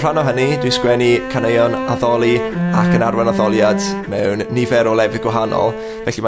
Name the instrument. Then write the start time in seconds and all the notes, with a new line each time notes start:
cello
0.00 B3
1.02 C4
2.01 A3
2.53 F3
3.02 G3
4.05 A3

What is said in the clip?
rhan o hynny, dwi'n sgwennu caneuon addoli ac yn arwain addoliad mewn nifer o lefydd gwahanol, felly